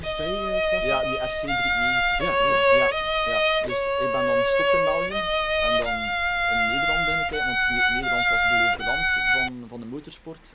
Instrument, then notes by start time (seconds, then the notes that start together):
violin
0.03 D#5
1.47 F5
2.20 C#5
2.91 D#5
3.68 C#5
5.11 D#5
5.84 F5
7.32 F#5
8.02 F5
8.79 F#5